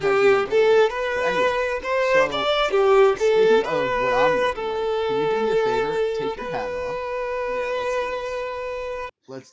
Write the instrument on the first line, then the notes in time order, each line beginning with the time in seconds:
violin
0.00 G4
0.50 A4
0.89 B4
1.83 C5
2.31 D5
2.70 G4
3.19 A4
3.64 B4
4.55 A4
6.37 B4